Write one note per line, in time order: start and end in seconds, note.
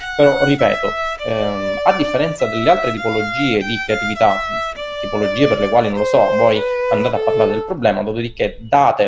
0.00 0.58 F#5
0.58 1.17 E5
1.19 2.37 D5
2.39 2.96 E5
2.96 3.56 F5
3.60 3.89 G5
3.89 4.15 F5
4.15 4.74 E5
4.76 5.94 D5
5.95 6.54 C5
6.54 7.13 B4
7.14 7.73 A4